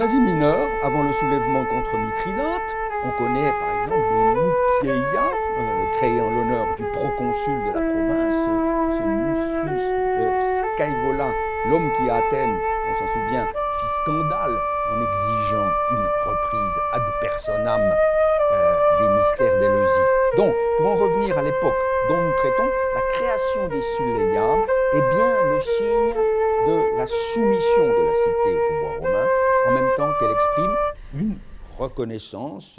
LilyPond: \new Staff \with { instrumentName = "flute" } { \time 4/4 \tempo 4 = 62 a'2. gis'4 | a'8 b'8 cis''8 a'4. gis'4 | e'2 fis'4 a'4~ | a'2 d''2~ |
d''2 dis''4 d''4 | c''4 ais'4 c''2~ | c''8 ais'8 a'8 c''4 ais'8 a'4 | ais'2 c''4 d''4 | }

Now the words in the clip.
Asie mineure, avant le soulèvement contre Mithridate, on connaît par exemple des Mukieia, créés en l'honneur du proconsul de la province, ce, Mucius Scaevola, l'homme qui à Athènes, on s'en souvient, fit scandale en exigeant une reprise ad personam euh, des mystères d'Éleusis. Donc, pour en revenir à l'époque dont nous traitons, la création des Suleia est bien le signe de la soumission de la cité au pouvoir romain, en même temps qu'elle exprime une reconnaissance